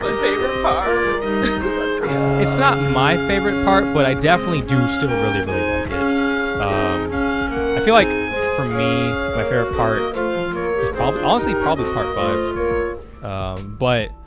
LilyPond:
<<
  \new Staff \with { instrumentName = "oboe" } { \time 4/4 \tempo 4 = 148 dis''2 d''4 dis''4 | c''4 f''2.~ | f''2~ f''8 dis''4 f''8~ | f''8 g''4 gis''4 f''4.~ |
f''8 dis''4 f''4 fis''4 gis''8~ | gis''4. f''2~ f''8 | dis''4 f''4 cis''4 c''4 | ais'4 dis''2 cis''4 | }
  \new Staff \with { instrumentName = "horn" } { \time 4/4 ais'4 c''4 ais'2 | gis'1~ | gis'1~ | gis'8 ais'4 c''4 gis'4.~ |
gis'2~ gis'8 ais'4 gis'8~ | gis'8 c''4 cis''2~ cis''8 | a'8 ais'8 c''4 ais'4 dis'8 f'8 | g'4 a'8 ais'8 c''4 ais'4 | }
  \new Staff \with { instrumentName = "clarinet" } { \time 4/4 g'2 f'4 dis'4~ | dis'4 cis'2.~ | cis'2~ cis'8 gis4 cis'8~ | cis'4. dis'4 cis'4.~ |
cis'8 dis'4 cis'2 dis'8~ | dis'8 gis'2. fis'8~ | fis'4 f'4. g'8 gis'4 | dis'4 fis'4 f'2 | }
  \new Staff \with { instrumentName = "double bass" } { \time 4/4 dis'8 d'8 c'4 ais8 gis8 g4 | gis4 cis2.~ | cis8 cis'2 c'4 cis'8~ | cis'8 ais4 gis4 cis'4.~ |
cis'8 c'4 cis'4 ais4 c'8~ | c'8 gis4 cis'4. ais4 | c'8 ais8 a8 f8 ais4 c'8 d'8 | dis'8 cis'8 c'8 ais8 a4 ais4 | }
>>